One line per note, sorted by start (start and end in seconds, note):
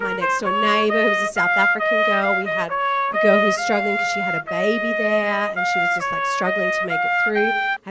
0.00 0.20 A#4
0.20 0.43 C5
0.44 0.88 C#5
0.88 1.32 D#5
1.35 1.78 F5
1.78 2.22 D#5
2.22 2.44 F5
2.45 2.67 D#5
2.69 3.12 C#5
3.12 3.57 D#5
3.57 4.46 F5
4.46 5.55 D#5
5.55 5.99 F5
5.99 6.43 C#5
6.43 6.87 D#5
6.89 7.33 F5
7.34 7.77 G5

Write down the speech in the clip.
my next door neighbor who was a South African girl. We had a girl who was struggling because she had a baby there and she was just like struggling to make it through. I